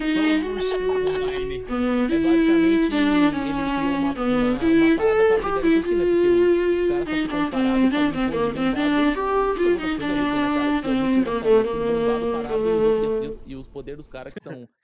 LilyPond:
\new Staff \with { instrumentName = "viola" } { \time 4/4 \tempo 4 = 144 dis'4 fis'2. | b4 e'2 d'4 | cis'2 b4 e'4 | a'4 g'8 e'8 f'2~ |
f'4 dis'8 d'8 c'4 d'8 c'8 | ais8 c'8 d'4 g'4 f'8 dis'8 | d'2 c'4 ais8 a8 | ais2 a2 | }